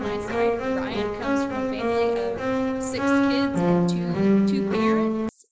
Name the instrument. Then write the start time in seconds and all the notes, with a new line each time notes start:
double bass
0.00 G#3
0.31 A#3
0.59 C4
0.94 G#3
1.22 C#4
1.50 C4
1.78 A#3
2.37 C4
2.97 C#4
3.54 F3
4.13 G3
4.73 A3